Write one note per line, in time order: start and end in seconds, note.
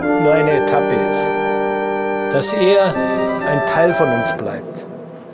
0.00 0.48 D4
0.00 2.46 D4
0.00 0.49 A4
0.00 0.50 F5
0.49 2.91 G3
0.49 2.43 A#4
0.49 2.42 G5
2.42 3.90 G4
2.42 2.91 D5
2.42 2.90 A#5
2.91 3.40 C4
2.91 3.40 D#5
2.91 3.17 A5
3.17 3.28 A#5
3.28 3.40 B5
3.40 4.37 C#4
3.40 4.38 E5
3.40 3.88 A5
3.88 4.38 E4
3.88 4.37 G5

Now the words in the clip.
nur eine Etappe ist dass er ein Teil von uns bleibt.